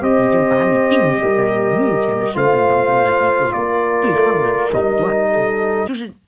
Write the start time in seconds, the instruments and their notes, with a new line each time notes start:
0.00 tuba C4, trombone G4, horn C5, trumpet D#5
1.17 tuba G3, horn A#4
2.34 tuba A3, trombone F4, horn C5, trumpet F5
3.52 tuba A#3, horn A#4, trumpet D5
4.12 tuba A3
4.70 tuba G3, trombone D#4, trumpet D#5
5.31 horn A4